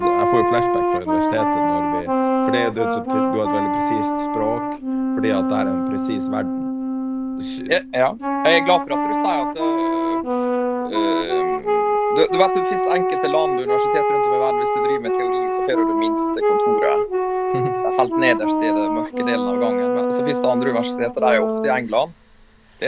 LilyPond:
\new Staff \with { instrumentName = "saxophone" } { \time 4/4 \tempo 4 = 88 f'4. dis'8 d'4 c'4 | ais8 c'8 d'2 c'4~ | c'1 | cis'4 d'4 e'4 b4 |
e'8 fis'8 gis'4 fis'2 | gis'2 fis'4 e'4 | gis'4 fis'4. e'8 dis'4 | b2. a4 | }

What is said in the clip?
Jeg får jo flashback fra universitetet når vi For det, det, du har et veldig presist språk fordi at det er en presis verden. Ja. Jeg er glad for at du sier at uh, du, du, vet, Det finnes enkelte land og universitet rundt om i verden hvis du driver med teori, så får du det minste kontoret. Helt nederst i den mørke delen av gangen. Men så finnes det andre universiteter, de er ofte i England. Det